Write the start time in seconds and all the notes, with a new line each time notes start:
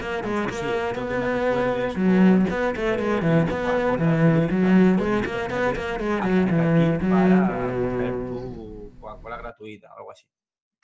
0.00 A#3
0.23 G#3
0.49 A#3
0.95 B3
1.95 F#3
2.50 B3
2.75 A3
2.98 G#3
3.21 E3
3.50 B3
3.98 E3
4.50 F#3
4.98 G#3
5.25 A#3
5.50 B3
5.75 A#3
5.99 G#3
6.22 F#3
6.50 E3
7.00 F#3
7.48 B2